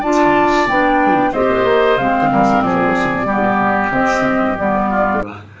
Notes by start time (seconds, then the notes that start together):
0.00 D4 F4 D5 A5
0.68 B3 D4 G5
1.31 C4 G4 C5 D#5
1.64 A#3
1.97 G#3 C4 F5
2.31 G3 A#4
2.61 F3 G#4 D5
3.24 G3 B3 G4
3.91 C4 D#5
4.58 G3 B3 D5
4.89 F4